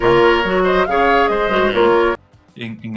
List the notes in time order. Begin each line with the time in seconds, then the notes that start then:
0.00 A#3 F4 A#4 C#5
0.44 F#3 F#4
0.64 C5 D#5
0.85 C#3 G#4 C#5 F5
1.27 G#3 C5 D#5
1.50 F#4
1.73 A#3 F4 A#4 C#5